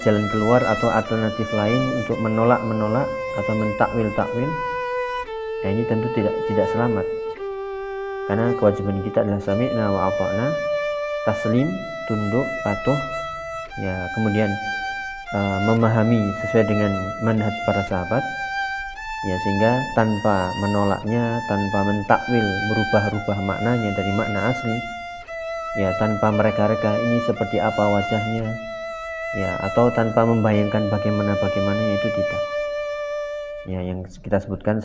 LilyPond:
\new Staff \with { instrumentName = "violin" } { \time 4/4 \tempo 4 = 57 e''4 d''4 c''2 | b'4 a'2 g'4~ | g'4 d''2 e''4~ | e''4 g''4. f''8 e''4~ |
e''8 f''8 g''4 a''4 ais''4 | a''4 g''4 f''2 | e''4 d''4 f''4 e''4~ | e''4 d''2. | }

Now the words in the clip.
jalan keluar atau alternatif lain untuk menolak menolak atau mentakwil takwil ya ini tentu tidak tidak selamat. Karena kewajiban kita adalah sami'na wa ata'na taslim tunduk patuh ya kemudian uh, memahami sesuai dengan manhaj para sahabat ya sehingga tanpa menolaknya tanpa mentakwil merubah-rubah maknanya dari makna asli ya tanpa mereka-reka ini seperti apa wajahnya ya atau tanpa membayangkan bagaimana bagaimananya itu tidak ya yang kita sebutkan